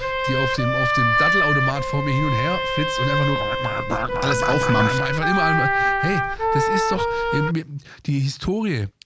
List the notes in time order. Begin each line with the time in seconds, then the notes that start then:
0.00 C5
0.57 D5
1.74 C5
4.08 B4
5.20 G4
6.39 A4
6.97 A#4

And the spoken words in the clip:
die auf dem, auf dem Dattelautomat vor mir hin und her flitzt und einfach nur Alles aufmampft. Einfach immer, hey, das ist doch, ähm, die Historie